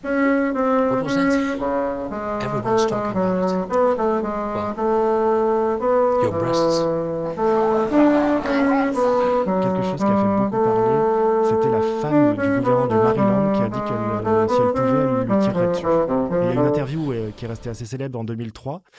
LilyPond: \new Staff \with { instrumentName = "bassoon" } { \time 4/4 \tempo 4 = 114 cis'4 c'4 cis'4 cis4 | gis4 a8 gis8 fis4 b8 a8 | gis4 a2 b4 | e2 a4 d'4 |
cis'4 b4 fis4 g4 | a2. d'8 cis'8 | b8 a8 g4 gis4 a8 b8 | c'4 g8 f8 e8 c8 f8 d8 | }